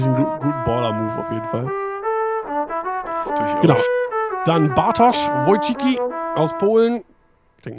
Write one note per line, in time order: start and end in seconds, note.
0.00 0.40 D#4
0.40 1.63 E4
1.65 2.03 G4
2.03 2.43 A4
2.47 2.68 D4
2.68 2.84 E4
2.84 3.04 F#4
3.06 3.26 E4
3.28 3.67 D4
3.67 4.08 B4
4.11 4.31 A4
4.31 4.51 F#4
4.52 4.69 G4
4.69 4.88 F#4
4.88 5.08 E4
5.12 5.73 D4
5.74 5.93 C#4
5.93 6.09 B3
6.09 6.71 E4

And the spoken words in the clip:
ich einen gu guten Baller-Move auf jeden Fall. Durchaus. Genau. Dann Bartosz Wojcicki aus Polen. Ich denke